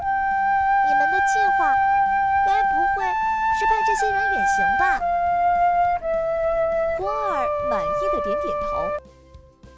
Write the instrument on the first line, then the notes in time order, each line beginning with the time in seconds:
flute
0.00 G5
2.99 A5
3.98 G5
4.99 F5
6.00 E5
7.01 D5